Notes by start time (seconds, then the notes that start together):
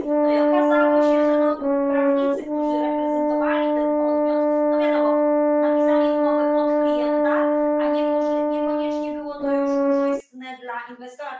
0.00 D4
1.59 C#4
2.40 D4
9.39 C#4